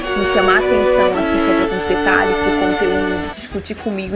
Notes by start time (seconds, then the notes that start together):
0.00 A#3 F#4 C#5 F#5
0.57 B3 B4 D5
1.11 C#4 E4 A4 E5
1.68 D4 F#5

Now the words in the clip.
me chamar a atenção acerca de alguns detalhes do conteúdo, discutir comigo.